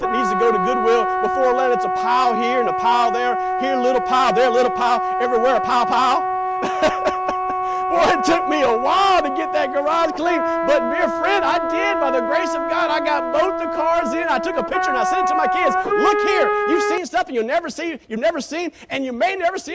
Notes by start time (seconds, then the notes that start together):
0.01 F#4
10.21 E4
14.72 F#4
15.87 G#4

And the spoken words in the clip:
that needs to go to Goodwill, before long it's a pile here and a pile there, here a little pile, there a little pile, everywhere a pile pile. Boy, it took me a while to get that garage clean. But, dear friend, I did. By the grace of God, I got both the cars in. I took a picture and I sent it to my kids. Look here. You've seen stuff and you'll never see, you've never seen, and you may never see